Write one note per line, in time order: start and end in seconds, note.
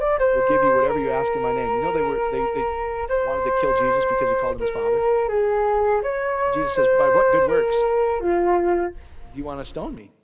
0.00 0.18 D5
0.19 0.88 C5
0.88 3.08 A#4
3.08 4.55 C5
4.59 5.28 A#4
5.28 6.02 G#4
6.02 6.75 C#5
6.75 7.48 C5
7.48 8.20 A#4
8.20 8.93 F4